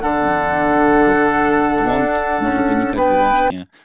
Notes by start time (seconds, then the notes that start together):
0.00 D3 D4 A4 F#5
1.85 D4
2.41 C#4
2.94 B3 B4 G5